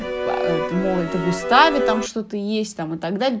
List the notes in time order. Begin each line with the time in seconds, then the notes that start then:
0.00 B3 F#4 B4 D5
0.70 C#4 E4 E5
1.06 F#4 A#4
1.39 B3 G4 B4